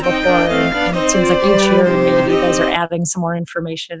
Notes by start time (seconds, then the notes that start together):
0.00 C4 D#4 D#5 G5
0.25 A#3 D4
0.48 A3 C4 F5
0.72 B3 D4 D5
0.92 C4 D#4 C5 D#5
1.13 F4 D5
1.40 G3 G4
1.60 B4
1.84 C3 D#4 G4 C5
2.29 C4 D#5